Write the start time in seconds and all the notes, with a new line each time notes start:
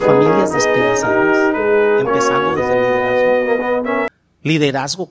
0.00 G#3 B3 D#4 G#4
0.24 A#3 C#4
0.49 B3 D#4 G#4 D#5
0.80 C#4
1.01 D#4 G4 A#4
1.53 G#3 G#4 B4
2.04 A#3 C#4 F#4 C#5
2.56 B3 D#5
3.45 A#3
3.59 B3 B4
3.84 C#4 A#4 E5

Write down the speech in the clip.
familias despedazadas, empezando desde el liderazgo, liderazgo